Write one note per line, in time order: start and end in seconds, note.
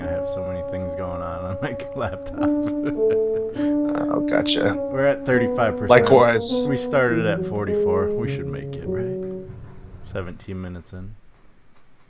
0.00 2.35 C#4
2.37 2.95 D4
2.95 3.54 A3
3.55 4.72 D4
4.72 5.31 C#4
5.32 5.91 B3
5.92 6.49 A#3
6.49 7.07 B3
7.07 7.35 E3
7.35 7.64 F#3
7.65 8.23 G#3
8.23 8.82 C#3
8.85 9.44 F#3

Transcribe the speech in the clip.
I have so many things going on on my laptop. oh, gotcha. we're at 35%. Likewise. We started at 44. We should make it, right? 17 minutes in.